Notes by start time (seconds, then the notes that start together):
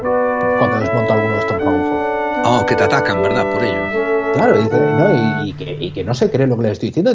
0.00 B3 F#4 B4 D5
0.80 C#4 E4 A4 E5
1.58 D4 F#5
1.97 C#4
2.35 B3 B4
2.74 A3
3.12 G3 E5
3.90 A3 C#4 A4
4.69 D3 A3 F#5